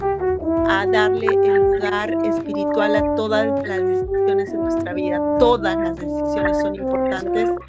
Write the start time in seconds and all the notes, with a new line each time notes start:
0.00 G4
0.20 F#4
0.42 E4
0.81 F#4
1.20 G4
1.79 F#4
2.04 E4
2.44 D4
3.26 C#4
3.66 F#4
4.06 G4
4.48 E4
4.90 D4
5.57 E4
6.00 D4
6.77 C4
7.19 F4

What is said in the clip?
a darle el lugar espiritual a todas las decisiones en nuestra vida. Todas las decisiones son importantes.